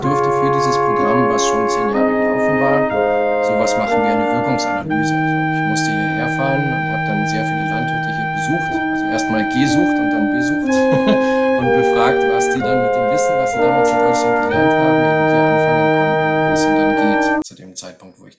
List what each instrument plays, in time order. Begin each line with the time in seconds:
0.00 tuba C#3, trombone F4, horn G#4, trumpet C#5
0.98 tuba C#4
1.91 tuba C4, trombone D#4, trumpet D#5
2.90 tuba G#3, horn C5, trumpet F5
3.86 tuba A#3, trombone D4, horn A#4
4.81 tuba D#3, trombone D#4
4.89 trumpet G5
8.70 tuba D#4
9.68 tuba D4
10.62 tuba C4, horn C5, trumpet G#5
11.61 tuba A#3, horn G4, trumpet G5
12.59 tuba G#3, horn C5, trumpet F5
13.52 tuba A#3, trombone D4, horn A#4
14.49 tuba D#3, trombone D#4, trumpet G5
16.49 tuba D#4
16.94 trombone D4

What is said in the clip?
durfte für dieses Programm, was schon zehn Jahre gelaufen war, sowas machen wie eine Wirkungsanalyse. Also ich musste hierher fahren und habe dann sehr viele Landwirte hier besucht. Also erstmal gesucht und dann besucht und befragt, was die dann mit dem Wissen, was sie damals in Deutschland gelernt haben, eben hier anfangen konnten und wie es ihnen dann geht zu dem Zeitpunkt, wo ich